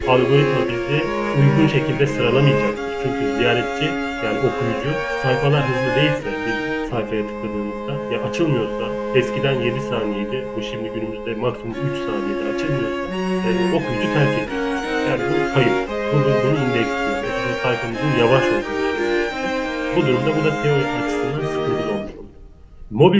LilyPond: <<
  \new Staff \with { instrumentName = "violin" } { \time 4/4 \tempo 4 = 87 cis''2. c''4 | f''2. g''4 | gis''4 g''4 gis''2~ | gis''1~ |
gis''2. ais''4 | gis''4 fis''4 f''4 dis''4 | f''4 g''4 gis''4 g''4~ | g''4 f''2 dis''4 | }
  \new Staff \with { instrumentName = "violin" } { \time 4/4 gis'4 ais'2 gis'4~ | gis'2 cis''2 | c''4 ais'4 c''2~ | c''1~ |
c''4 cis''2. | c''4 ais'4 gis'8 ais'8 c''4 | cis''2 c''4 ais'4 | c''2 ais'8 gis'8 g'4 | }
  \new Staff \with { instrumentName = "viola" } { \time 4/4 f'2 dis'2 | cis'2 gis'4 ais'4 | dis'1~ | dis'1~ |
dis'4 f'2 fis'8 f'8 | dis'4 cis'8 dis'8 f'8 fis'8 gis'4~ | gis'4 ais'4 dis'8 f'8 g'8 f'8 | dis'2 d'4 ais4 | }
  \new Staff \with { instrumentName = "cello" } { \time 4/4 cis'8 c'8 ais8 gis8 g8 dis8 gis4 | cis'2~ cis'8 c'8 ais4 | c'8 d'8 dis'4 gis2~ | gis1~ |
gis4 cis'2 fis4 | gis4 ais8 c'8 cis'4 gis4 | cis'4 c'8 ais8 c'8 d'8 dis'8 d'8 | c'8 ais8 gis4 ais4 dis4 | }
>>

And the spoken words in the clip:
algoritma bizi uygun şekilde sıralamayacaktır. Çünkü ziyaretçi yani okuyucu sayfalar hızlı değilse bir sayfaya tıkladığımızda ya açılmıyorsa eskiden 7 saniyeydi bu şimdi günümüzde maksimum 3 saniyede açılmıyorsa e, okuyucu terk ediyor siteyi. Yani bu kayıp. Google bunu indeksliyor ve bizim sayfamızın yavaş olduğunu söylüyor bize. Bu durumda bu da SEO açısından sıkıntılı olmuş oluyor. Mobil